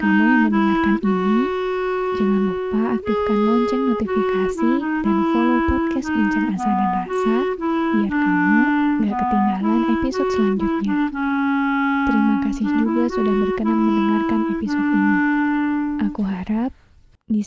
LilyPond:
\new Staff \with { instrumentName = "clarinet" } { \time 4/4 \tempo 4 = 119 dis'4 e'4 fis'2~ | fis'2 gis'2 | fis'4 e'8 dis'8 e'2 | dis'4 b4 fis'4 e'4 |
d'2 b4 e'4 | fis'4 e'8 d'8 cis'2~ | cis'4 d'8 e'8 fis'4 e'4~ | e'4 d'2. | }